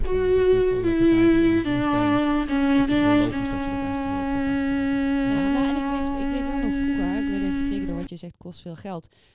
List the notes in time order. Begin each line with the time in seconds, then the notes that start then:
0.05 F#4
0.83 E4
1.64 D4
2.48 C#4
2.88 D4
3.31 C#4